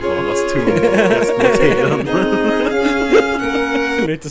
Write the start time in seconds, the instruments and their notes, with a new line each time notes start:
0.00 tuba C#4, clarinet F4, violin G#4 C#5
0.67 tuba A#3, violin A#4
1.35 clarinet F#4
2.03 tuba C4, clarinet D#4, violin G#4 D#5
2.70 tuba C#4, clarinet C#4, violin F5
3.38 tuba A#3, violin A#4 F#5